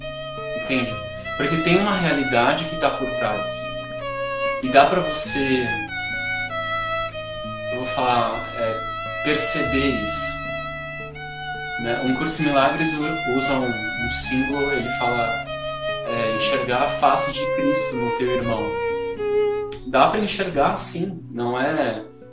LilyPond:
\new Staff \with { instrumentName = "violin" } { \time 4/4 \tempo 4 = 97 dis''2 e''4 fis''4 | dis''2~ dis''8 cis''4 dis''8~ | dis''8 gis''4 fis''4 e''4 dis''8~ | dis''4. e''2~ e''8~ |
e''2 fis''2 | gis''4 f''4 fis''4 gis''8 fis''8 | f''4 dis''4 cis''4 dis''8 cis''8 | c''4 ais'8 c''16 cis''16 ais'4 gis'4 | }